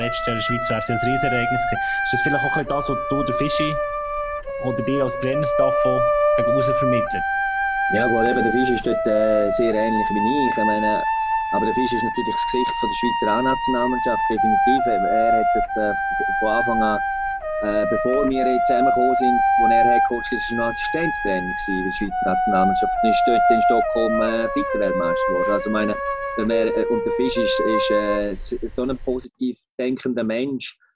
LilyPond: \new Staff \with { instrumentName = "flute" } { \time 4/4 \tempo 4 = 68 e''4 f''4 g''4 d''4~ | d''4 cis''4 d''2 | g''2 e''4 a''4~ | a''4.~ a''16 ais''2 a''16~ |
a''16 g''8 f''4 g''2 dis''16~ | dis''8. f''4 g''4 gis''4~ gis''16~ | gis''4 fis''4 f''4 dis''8 cis''8 | c''4 cis''4 ais'4 c''4 | }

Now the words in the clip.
Letztes Jahr in der Schweiz wäre es ja ein Riesenereignis gewesen. Ist das vielleicht auch ein bisschen das, was du, der Fischi, oder dir als Trainerstaff gegen außen vermittelt? Ja, gut, eben, der Fisch ist dort äh, sehr ähnlich wie ich. ich meine, aber der Fisch ist natürlich das Gesicht von der Schweizer A-Nationalmannschaft, definitiv. Er hat das äh, von Anfang an, äh, bevor wir jetzt zusammengekommen sind, wo er Head Coach war, war noch Assistenztrainer gewesen, der Schweizer Nationalmannschaft. Und ist dort in Stockholm äh, Vize-Weltmeister geworden. Also meine, der Mer- äh, und der Fisch ist, ist äh, so ein positiv denkender Mensch